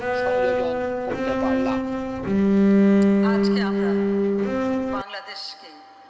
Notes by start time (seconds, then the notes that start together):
0.00 B3
1.13 C4
2.25 G3
4.45 C4